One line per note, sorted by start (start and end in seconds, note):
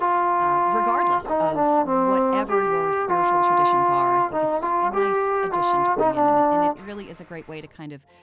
0.00 1.22 F4
1.29 1.54 D#4
1.54 1.85 D4
1.85 2.46 C4
2.49 3.09 G4
3.09 4.31 F4
4.31 4.61 D#4
4.61 4.92 F4
4.93 5.51 G4
5.51 5.97 F4
5.99 6.14 D#4
6.14 6.75 D4